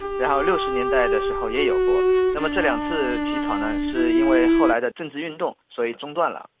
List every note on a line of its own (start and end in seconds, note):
0.00 1.55 G4
1.55 2.34 F#4
2.38 3.95 D4
3.95 4.73 E4